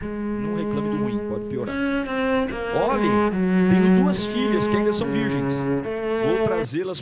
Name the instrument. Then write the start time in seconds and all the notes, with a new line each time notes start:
cello
0.01 G#3
1.67 C#4
2.06 C4
2.51 A#3
2.90 G#3
3.31 F#3
4.17 G#3
5.00 C#3
5.83 A3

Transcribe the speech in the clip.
Não reclame do ruim, pode piorar. Olhe, tenho duas filhas que ainda são virgens. Vou trazê-las